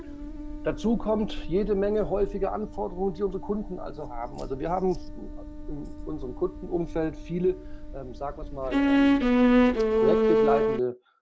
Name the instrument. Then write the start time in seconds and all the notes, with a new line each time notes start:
viola
0.00 D4
8.71 C#4
9.21 B3
9.75 A3